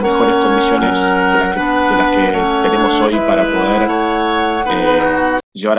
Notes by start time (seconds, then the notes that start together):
0.00 A#3 C#4 C#5 F#5
0.80 F#3 A#4
1.55 B3 D4 B4
2.31 A3 C#4 C#5
2.73 D4
3.08 G#3 E4 B4 E5
3.53 F#5
3.87 A3 C#5
4.64 B3 D#4 B4
5.03 F#4